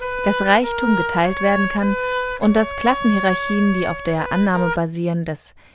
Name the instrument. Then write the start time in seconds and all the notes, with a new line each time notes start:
oboe
0.00 B4
0.62 A#4
1.22 C#5
1.80 B4
2.41 C#5
4.17 B4
4.53 A#4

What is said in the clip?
dass Reichtum geteilt werden kann und dass Klassenhierarchien, die auf der Annahme basieren, dass